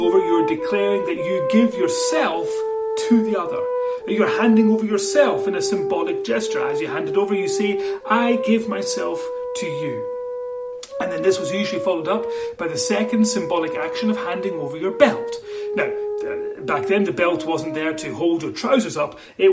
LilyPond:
\new Staff \with { instrumentName = "horn" } { \time 4/4 \tempo 4 = 105 a'4 b'4 c''4 b'4 | a'2 b'4 a'4~ | a'8 g'2~ g'8 a'4 | g'2 c''4 b'4~ |
b'2. cis''4~ | cis''4 ais'4 b'2~ | b'2 ais'4 gis'4~ | gis'4 g'4 dis'2 | }